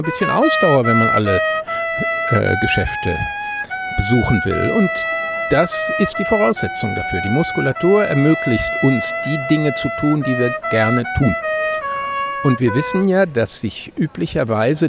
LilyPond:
\new Staff \with { instrumentName = "trumpet" } { \time 4/4 \tempo 4 = 147 b'8 cis''8 dis''4 e''4 dis''4 | e''2 fis''4 gis''4~ | gis''4 fis''2 e''4~ | e''2 dis''4 e''4 |
fis''2. e''4~ | e''1~ | e''4 dis''4 e''4 fis''8 e''8 | dis''4 cis''2 b'4 | }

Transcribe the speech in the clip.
ein bisschen Ausdauer, wenn man alle äh, Geschäfte besuchen will. Und das ist die Voraussetzung dafür. Die Muskulatur ermöglicht uns, die Dinge zu tun, die wir gerne tun. Und wir wissen ja, dass sich üblicherweise